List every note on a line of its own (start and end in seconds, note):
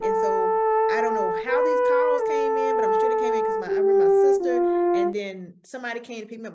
0.00 1.47 A4
1.47 2.19 B4
2.19 3.65 A4
3.67 4.39 G4
4.39 5.12 F4